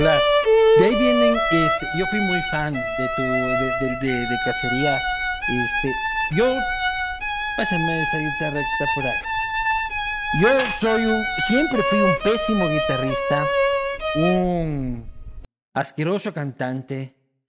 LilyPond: \new Staff \with { instrumentName = "violin" } { \time 4/4 \tempo 4 = 133 d''4 a'4 d''4 e''4 | fis''2 e''2~ | e''4 fis''2. | gis''4 a''4 fis''2 |
gis''2. a''4 | gis''8 a''4. gis''2 | fis''2 cis''4 dis''4~ | dis''4 cis''2 dis''4 | }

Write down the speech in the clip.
Claro. De ahí vienen, este, yo fui muy fan de tu, de, de, de- de cacería. Este, yo, pásame esa guitarra que está por ahí. Yo soy un, siempre fui un pésimo guitarrista, un asqueroso cantante,